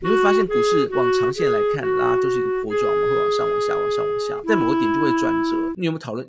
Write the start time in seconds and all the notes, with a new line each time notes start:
0.01 F#4
0.46 G#4
0.88 F#4
1.35 G#4
1.79 F#4
2.67 G#4
4.44 E4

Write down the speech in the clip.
你会发现股市往长线来看拉就是一个波状嘛，会往上往下往上往下，在某个点就会转折。你有没有讨论？